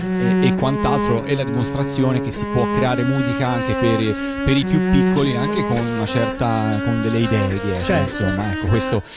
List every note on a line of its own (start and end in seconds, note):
0.00 0.58 F#3
0.61 1.17 G#3
1.17 2.33 C#3
2.35 2.87 G#3
2.87 3.44 C#4
3.45 4.03 C4
4.03 4.60 C#4
4.61 5.19 F#3
5.19 5.76 G#3
5.78 6.07 A#3
6.07 6.35 C4
6.35 7.21 C#4
7.21 7.50 C4
7.53 7.80 A#3
7.80 8.09 C4
8.11 8.40 D4
8.42 8.67 D#4
8.67 8.96 C4